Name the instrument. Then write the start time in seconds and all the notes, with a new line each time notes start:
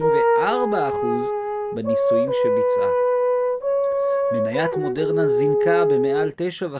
horn
0.00 A#4
0.45 G#4
1.84 C#5
2.27 B4
3.61 C#5
4.53 B4
4.72 F#4
4.97 G#4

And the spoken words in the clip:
94% בניסויים שביצעה. מניית מודרנה זינקה במעל